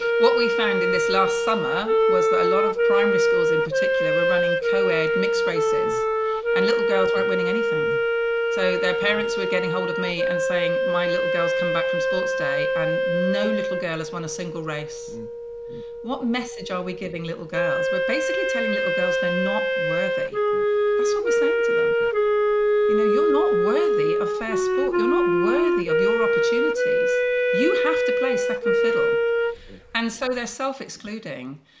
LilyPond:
\new Staff \with { instrumentName = "clarinet" } { \time 4/4 \tempo 4 = 65 ais'2 a'4 ais'4 | c''4 ais'4 a'4 ais'4~ | ais'2. c''4~ | c''2. ais'4~ |
ais'2. c''4~ | c''2 gis'4 ais'4 | gis'2~ gis'8 fis'8 f'4 | ais'4 b'2 ais'4 | }